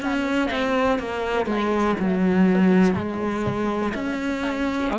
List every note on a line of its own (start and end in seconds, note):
0.00 0.49 C#4
0.51 0.99 C4
0.99 1.45 A#3
1.45 1.94 G#3
1.99 2.95 F#3
2.95 3.93 G#3
3.94 4.92 C#4